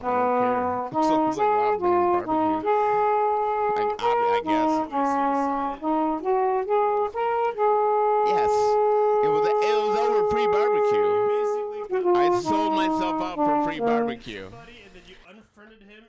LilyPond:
\new Staff \with { instrumentName = "saxophone" } { \time 4/4 \tempo 4 = 135 b2 dis'4 gis'4 | f'4 dis'4 gis'2~ | gis'4 ais'4 dis'4 cis'4~ | cis'4 dis'4 fis'4 gis'4 |
ais'4 gis'2.~ | gis'1~ | gis'2~ gis'8. fis'16 f'4 | dis'2 d'4 ais4 | }